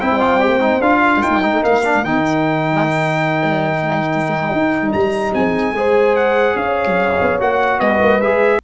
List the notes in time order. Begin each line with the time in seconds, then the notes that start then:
0.00 C4 E4 C5 G5
0.19 F4
0.40 G4
0.60 D#4
0.80 D4 F4 F5
1.02 A#4
1.22 D#4 G5
1.41 D#4
1.62 A#3 F5
1.84 D4
2.03 D#3 D#4 G5
4.52 D#4
4.92 G3 A#5
5.33 C4 G#4 G#5
5.72 G#3 G#4 C5
6.16 F#5
6.55 C#4 C#5 F5
7.21 B3
7.39 A#3 F#4 F#5
7.79 B3 B4 D#5
8.01 A#3
8.20 G#3 G#4 E5